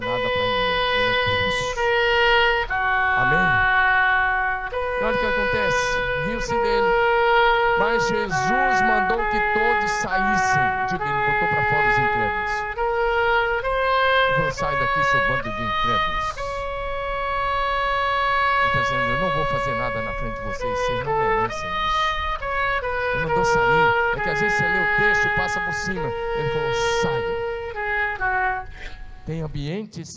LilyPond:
\new Staff \with { instrumentName = "oboe" } { \time 4/4 \tempo 4 = 67 b'2 ais'4 fis'4~ | fis'4~ fis'16 b'2 ais'8.~ | ais'4~ ais'16 fis'4 gis'4 fis'8.~ | fis'16 gis'2 ais'4 c''8.~ |
c''16 cis''4 dis''4 cis''4.~ cis''16~ | cis''2. b'8 a'8 | dis''4 cis''8 b'8 ais'4 gis'4~ | gis'4 ais'2 gis'8 fis'8 | }